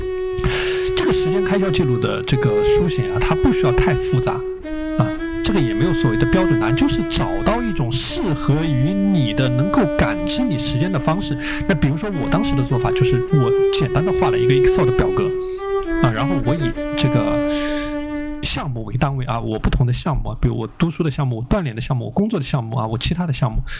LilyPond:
\new Staff \with { instrumentName = "viola" } { \time 4/4 \tempo 4 = 104 fis'1 | gis'4 fis'2. | dis'4 e'2.~ | e'2 d'2~ |
d'1~ | d'4 cis'4 fis'4 g'4 | fis'2. g'8 e'8 | cis'8 d'16 e'16 d'2. | }